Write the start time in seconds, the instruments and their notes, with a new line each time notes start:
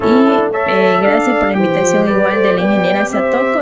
0.00 tuba A3, trombone C#4, horn E4, trumpet A4
0.27 trombone D4
0.50 trombone A4, horn C#5, trumpet E5
1.01 tuba D4, horn D5, trumpet F5
1.53 tuba E3, trombone G4, horn C5, trumpet G5
1.80 tuba F3
2.06 tuba G3, horn B4, trumpet D5
2.31 tuba A3, horn C5
2.57 tuba B3, horn D5, trumpet G5
3.09 tuba C4, horn C5, trumpet E5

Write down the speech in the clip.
y eh, gracias por la invitación igual de la ingeniera Satoko.